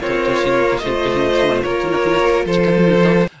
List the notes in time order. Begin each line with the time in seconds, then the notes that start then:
0.00 C4 F4 A#4 C#5
0.42 A#3
0.78 A3 F4 C5 D#5
1.62 A#3 A#4 C#5
2.45 F3 A4 C5